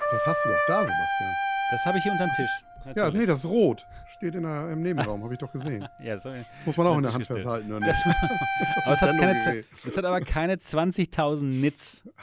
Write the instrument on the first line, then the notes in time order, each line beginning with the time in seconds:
trumpet
0.00 D5
0.87 G5
2.61 F5
7.81 G5